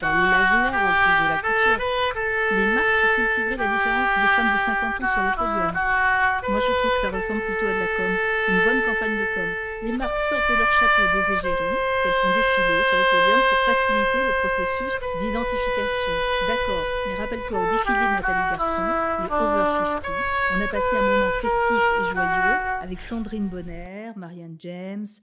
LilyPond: \new Staff \with { instrumentName = "oboe" } { \time 4/4 \tempo 4 = 84 fis'4 g'4 a'8 b'8 a'4~ | a'4 g'2 fis'8 e'8 | fis'4 b'4 a'2~ | a'2 d''2 |
c''1~ | c''4 b'2.~ | b'8 a'8 g'8 fis'8 e'4 d'4 | cis''4 b'4 ais'4 fis'4 | }